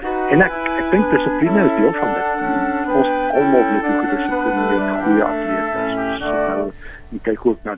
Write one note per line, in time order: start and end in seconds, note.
0.00 0.48 D#4
0.00 0.49 F#4
0.00 1.44 B4
0.00 0.47 F#5
0.47 0.95 E4
0.47 0.97 E4
0.47 1.41 G#5
0.95 1.42 B3
0.95 1.43 D4
1.41 1.90 C#4
1.41 1.91 E4
1.41 2.87 A4
1.41 1.89 E5
1.91 2.38 D4
1.91 3.34 D4
1.91 2.88 F#5
2.40 2.84 C#4
2.84 3.32 B3
2.84 3.33 B4
2.84 3.82 G5
3.32 3.79 C#4
3.32 3.85 E4
3.32 4.28 A4
3.81 4.05 D4
3.81 5.73 D4
3.81 4.77 F#5
4.06 4.28 C#4
4.28 4.52 B3
4.28 4.98 B4
4.55 4.75 A3
4.75 4.99 G3
4.75 5.02 E5
4.98 5.23 E3
4.98 5.21 G4
4.98 5.14 F#5
5.14 5.23 G5
5.23 5.71 A3
5.23 5.96 A4
5.23 6.19 E5
5.71 6.19 A2
5.71 6.20 C#4
5.96 6.19 G4
6.19 6.66 D3
6.19 6.69 A3
6.19 6.67 F#4
6.19 6.67 D5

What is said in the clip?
En ek ek dink dissipline is deel van dit. Ons almal weet hoe gedissiplineerd goeie atlete is. Sit nou en kyk ook na